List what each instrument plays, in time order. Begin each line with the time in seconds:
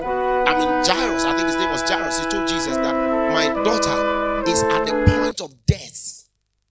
0.00 bassoon B3, clarinet F#4, oboe B4, flute F#5
0.43 clarinet D#4
0.91 clarinet E4, bassoon E4, flute G#5
2.65 bassoon C4, flute E5
3.10 oboe A4
3.54 bassoon G#3, oboe B4, flute D5
4.41 bassoon A3, oboe A4, flute C5
4.86 clarinet D4, oboe G#4, flute B4